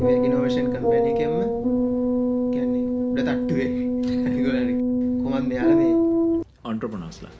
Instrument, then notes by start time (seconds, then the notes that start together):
tuba
0.00 B3
0.82 A#3
1.62 B3
5.61 E4